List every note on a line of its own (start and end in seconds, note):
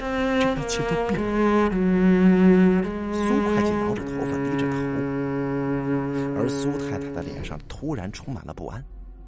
0.00 0.57 C4
0.57 1.13 A#3
1.17 1.70 G#3
1.70 2.83 F#3
2.83 3.96 G#3
3.99 7.39 C#3